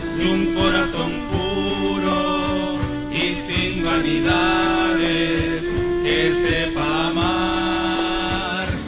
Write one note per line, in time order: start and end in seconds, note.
0.00 0.94 E4
0.96 3.76 D4
3.76 5.61 E4
5.61 6.55 F4
6.55 8.43 E4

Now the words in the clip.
y un corazón puro y sin vanidades que sepa amar.